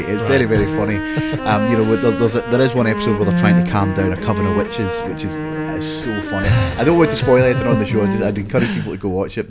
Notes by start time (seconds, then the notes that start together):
0.00 A#3
0.44 D#3
0.91 D#4
1.37 C4
1.83 C#4
2.29 A#3
2.79 G#3
3.21 F3
3.69 D#3
4.19 G#3
4.65 A#3
5.10 D#3
6.04 D#4
6.25 D4
6.49 C4
6.73 A#3
6.96 A3
7.20 B3
7.42 C4
7.88 G3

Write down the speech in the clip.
It's Right. very very funny. Um, you know, there's a, there is one episode where they're trying to calm down a coven of witches, which is is so funny. I don't want to spoil anything on the show. I just, I'd encourage people to go watch it.